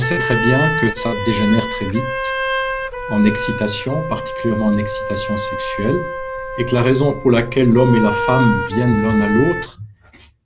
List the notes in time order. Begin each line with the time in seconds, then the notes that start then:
0.00 A4
0.96 B4
1.94 C5
2.92 B4
3.87 C5
7.75 A#4
8.70 A4